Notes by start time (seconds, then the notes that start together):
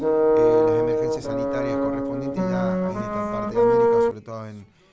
0.00 D#3
1.22 C#3
2.35 F#3
2.93 G#3
3.53 A#3